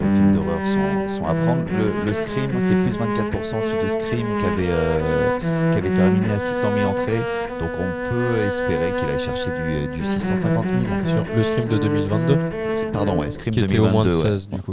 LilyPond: \new Staff \with { instrumentName = "cello" } { \time 4/4 \tempo 4 = 144 g,4 g2 e4 | fis8 gis8 a8 gis8 fis4 gis4 | a2 gis4 ais4 | b4 e4 fis4 b4~ |
b4 ais4 b2~ | b1 | g8 fis8 e8 fis8 g8 e8 a4 | d4 e4 a4 d4 | }